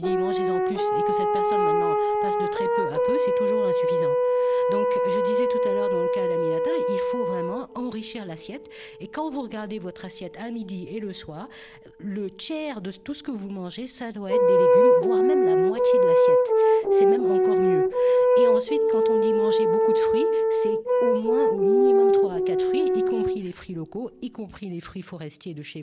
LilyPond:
\new Staff \with { instrumentName = "horn" } { \time 4/4 \tempo 4 = 82 fis'4 gis'2~ gis'8 ais'8 | b'1~ | b'2~ b'8 a'4.~ | a'1~ |
a'2.~ a'8 b'8~ | b'8 fis'4 b'4 a'8 g'8 fis'8~ | fis'8 b'4 a'2~ a'8~ | a'8 b'8 a'8 g'4 fis'4. | }